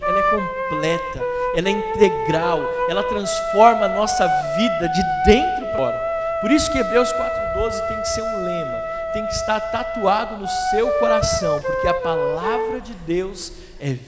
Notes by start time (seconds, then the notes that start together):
0.01 D5
0.36 C5
1.17 B4
1.63 A4
2.39 B4
3.21 E5
4.02 F#5
4.41 E5
4.81 F#5
5.60 E5
10.41 F#5
10.83 D5
11.20 E5
11.40 D5
11.63 C5
11.99 B4
12.41 A4